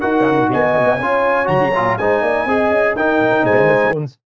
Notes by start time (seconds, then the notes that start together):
0.00 D#4 F#4 A#4 F#5
0.49 B3 D#5 G#5
0.98 C#4 F4 C#5
1.44 F#3 F#4 A#5
1.74 F4
1.97 G#3 D#4 C5 G#5
2.21 A#3 D5
2.45 C4 G#4 D#5
2.69 C#4
2.95 D#4 A#4 G5
3.43 G#3 C5 G#5